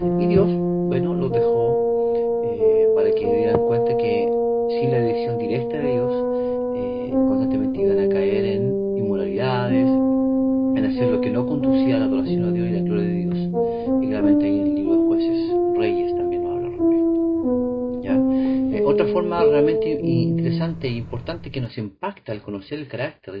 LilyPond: \new Staff \with { instrumentName = "tuba" } { \time 4/4 \tempo 4 = 93 f2 ais2 | a4 ais2.~ | ais4 b2 c'4 | g2. c'4~ |
c'4 b4 c'4 f4~ | f4 ais8 c'8 d'4 e'4 | f'2 e'4 b4 | c'4 gis4 a4 e4 | }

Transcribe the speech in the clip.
y Dios, bueno, los dejó eh, para que dieran cuenta que sin la dirección directa de Dios eh, constantemente iban a caer en inmoralidades, en hacer lo que no conducía a la adoración a Dios y la gloria de Dios. Y claramente ahí en el libro de jueces, reyes también nos habla al respecto. ¿ya? Eh, otra forma realmente interesante e importante que nos impacta al conocer el carácter y